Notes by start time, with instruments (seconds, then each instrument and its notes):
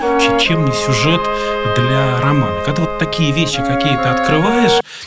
0.00 bassoon A#3, clarinet C#4, oboe C#5, flute F#5
0.22 flute F5
0.44 bassoon G#3, clarinet G#4, oboe C5, flute D#5
3.51 bassoon C#4, oboe C#5, flute F5
3.95 bassoon C4
4.39 bassoon A#3, clarinet A#4, flute F#5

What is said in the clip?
Вообще, чем не сюжет для романа? Когда вот такие вещи какие-то открываешь,